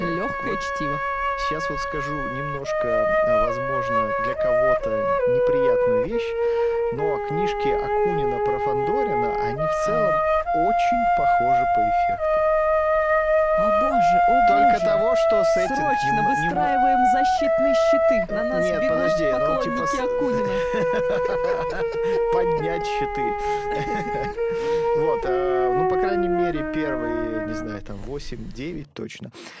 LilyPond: \new Staff \with { instrumentName = "flute" } { \time 4/4 \tempo 4 = 69 cis''2. dis''4 | cis''4 dis''8 cis''8 b'4 ais'4 | gis'2. dis''4 | f''2 dis''2 |
f''4 e''4 gis''4 fis''4 | e''4 dis''4. cis''8 b'4~ | b'4 ais'4 gis'2 | ais'4 fis'4 f'8 dis'4. | }